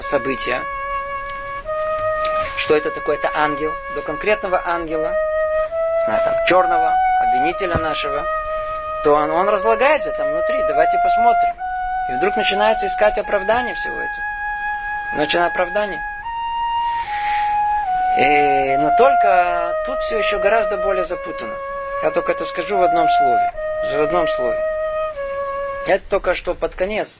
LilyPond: \new Staff \with { instrumentName = "flute" } { \time 4/4 \tempo 4 = 74 cis''2 dis''4 cis''4~ | cis''2 dis''4 e''4 | fis''4~ fis''16 dis''2 cis''8.~ | cis''16 dis''4 f''4 fis''4.~ fis''16~ |
fis''16 gis''2.~ gis''8. | ais''4 gis''4 fis''4 f''4 | dis''2 cis''2 | f''4 dis''2 cis''4 | }